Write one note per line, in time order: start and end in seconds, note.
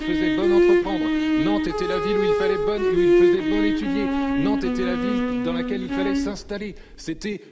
0.00 0.41 D#4
0.41 0.84 F4
0.84 1.68 D#4
1.69 2.74 G#4
2.77 2.94 F#4
2.94 3.37 F4
3.39 3.81 D#4
3.83 4.63 C#4
4.63 5.88 B3
5.88 6.30 C#4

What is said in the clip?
faisait bon entreprendre. Nantes était la ville où il fallait où il faisait bon étudier. Nantes était la ville dans laquelle il fallait s'installer. C'était